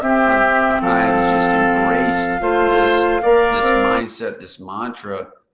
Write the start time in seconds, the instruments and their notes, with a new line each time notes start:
0.00 bassoon C4, clarinet C4, oboe G4, flute E5
0.81 bassoon F3, oboe A4, flute F5
2.40 bassoon A3, clarinet F4, oboe C5
3.22 bassoon A#3, clarinet A#4, oboe D5
3.61 bassoon C4